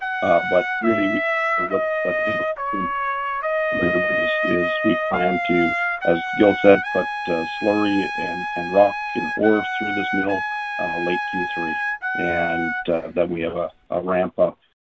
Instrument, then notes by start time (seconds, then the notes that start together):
trumpet
0.00 F#5
0.83 E5
1.69 D#5
2.56 C#5
3.42 D#5
5.13 F5
6.00 F#5
6.83 G#5
9.42 F#5
10.28 G#5
12.01 F#5